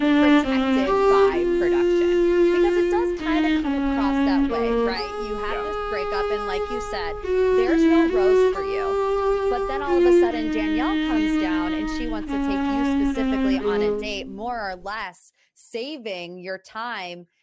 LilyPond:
\new Staff \with { instrumentName = "viola" } { \time 4/4 \tempo 4 = 137 d'4 c'4 g'4 f'4~ | f'2.~ f'16 dis'8.~ | dis'16 cis'2 ais4 gis'8.~ | gis'1~ |
gis'8 fis'4 e'4 fis'4 g'8~ | g'2~ g'8 f'4 dis'8~ | dis'1 | cis'2 c'4 gis4 | }